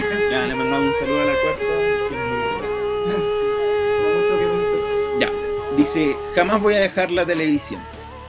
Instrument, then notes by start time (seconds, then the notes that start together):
violin
0.00 G#4
0.51 A#4
1.04 C5
1.58 G#4
2.12 A#4
2.61 G#4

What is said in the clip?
Ya, le mandamos un saludo a la cuarta, que es muy rara. Sí. No mucho que pensar. Ya, dice, jamás voy a dejar la televisión.